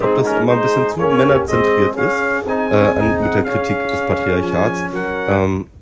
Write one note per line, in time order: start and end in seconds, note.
0.00 0.97 G#3
0.00 0.23 C4
0.00 0.49 D#4
0.00 0.24 G#4
0.25 0.48 C#4
0.25 0.48 A#4
0.48 0.97 D#4
0.48 1.24 G#4
0.48 0.97 C5
0.97 1.46 A#3
0.97 1.48 C#4
0.97 1.47 C#5
1.24 1.49 G4
1.46 1.93 G#3
1.46 1.97 C4
1.46 4.93 G#4
1.46 1.96 D#5
1.93 2.43 C#4
1.93 2.46 C#4
1.93 2.45 F5
2.45 3.44 C4
2.45 2.71 D#4
2.45 3.21 G#5
2.71 2.96 C#4
2.98 3.46 D#4
3.21 3.44 F#5
3.44 4.41 C#4
3.44 5.40 C#4
3.44 4.41 F5
4.41 4.90 F3
4.41 4.90 G#5
4.91 5.40 F#3
4.91 5.40 A#4
4.91 5.40 F#5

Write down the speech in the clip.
ob das immer ein bisschen zu männerzentriert ist äh, an, mit der Kritik des Patriarchats. Ähm,